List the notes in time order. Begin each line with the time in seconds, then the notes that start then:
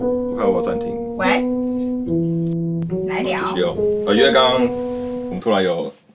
0.00 B3
0.41 A#3
1.23 B3
2.06 E3
2.89 F#3
3.75 G#3
4.16 A#3
4.56 B3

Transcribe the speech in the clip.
我看我暂停。喂，来聊。继续哦。呃，因为刚刚我们突然有